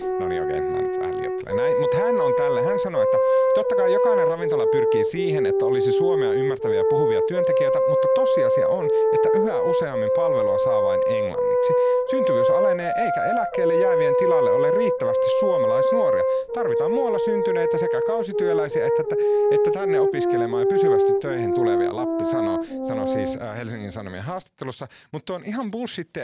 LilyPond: \new Staff \with { instrumentName = "horn" } { \time 4/4 \tempo 4 = 82 fis'2 b'2 | c''4 b'4 a'4 g'4~ | g'4 a'4 c''2 | a'4 b'8 c''2 b'8~ |
b'8 c''4 f''4 b'4.~ | b'8 c''2 ais'4.~ | ais'4 gis'8 ais'8 gis'4 g'8 f'8 | g'4 f'4 e'4 c'4 | }